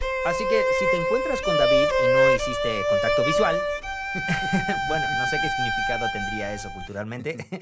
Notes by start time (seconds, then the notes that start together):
0.01 C5
1.42 D5
1.90 C5
2.38 D5
3.82 G5